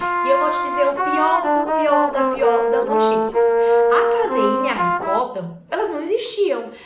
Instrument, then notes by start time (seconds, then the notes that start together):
trombone
0.00 F4
0.96 F#4
1.43 D4
1.67 D#4
1.89 D4
2.14 C4
2.38 A#3
2.87 A3
3.32 A#3
4.27 C4
4.77 F4
5.02 E4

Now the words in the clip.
E eu vou te dizer o pior do pior da pior das notícias. A caseína e a ricota, elas não existiam.